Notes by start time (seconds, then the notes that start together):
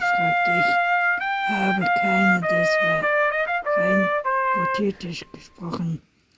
0.00 F5
1.19 G5
1.80 F5
2.41 D#5
3.02 D5
3.31 D#5
3.47 F5
3.65 D5
4.24 C5